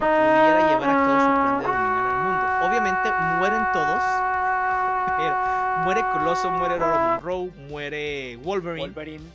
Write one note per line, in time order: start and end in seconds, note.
0.00 0.81 D#4
0.81 1.63 C#4
1.64 6.78 F#4
6.80 7.19 E4